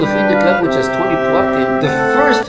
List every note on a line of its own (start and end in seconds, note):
0.00 0.61 G3
0.00 0.61 D4
0.00 0.62 B4
0.00 0.32 G5
0.32 0.63 F5
0.61 1.22 C3
0.61 2.43 C4
0.61 1.82 G4
0.61 1.84 E5
1.24 1.85 C4
1.82 2.43 A3
1.82 2.43 A4
1.82 2.43 F#5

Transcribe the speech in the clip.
the Friedik Rebbe, which has 20 plucking, the first